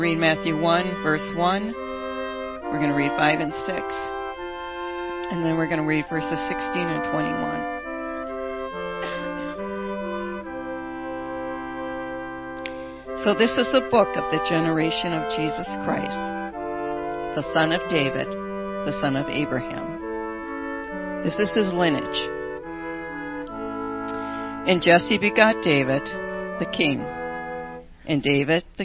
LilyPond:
<<
  \new Staff \with { instrumentName = "flute" } { \time 4/4 \tempo 4 = 69 d''2 dis''4 f''4 | g''4 a''2 g''4 | f''4 e''4 d''2 | c''2. e''4 |
g''4 f''4 g''4 f''4 | e''4 d''4 e''4 cis''4 | d''4 cis''8 b'4. a'4~ | a'8 b'8 cis''4 d''8. fis'16 b'4 | }
  \new Staff \with { instrumentName = "oboe" } { \time 4/4 b'2 c''4 ais'4 | c''2. d''4~ | d''4. c''4. b'4 | g'2. c''4 |
d''4 c''4 b'4 a'8 b'8 | c''4 b'2 a'4~ | a'8 gis'8 a'4 gis'4 e'4~ | e'4 a'2 gis'4 | }
  \new Staff \with { instrumentName = "clarinet" } { \time 4/4 g'2. f'4 | g'4 f'2 d'4~ | d'4 e'8 g'8 a'8 d'8 g'8 f'8 | e'2. g'4~ |
g'4 a'4 d'8 e'8 f'4 | g'2 e'2 | d'8 e'8 fis'4 e'8 d'8 cis'4~ | cis'8 d'8 e'4 fis'8 a8 b4 | }
  \new Staff \with { instrumentName = "bassoon" } { \time 4/4 g2 c'4 d'4 | e'4 f'2 b4~ | b4 c'4 f4 g4 | c2. c'4 |
b4 a4 g4 d4 | e8 f8 g4 gis4 a8 cis'8 | fis8 e8 d4 e4 a,4~ | a,4 a8 gis8 fis4 e4 | }
>>